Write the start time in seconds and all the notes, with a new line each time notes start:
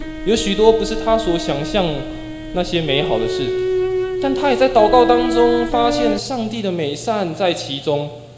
0.00 D#4
2.84 F#4
4.76 E4
5.71 D4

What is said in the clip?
有许多不是他所想象那些美好的事。但他也在祷告当中发现上帝的美善在其中，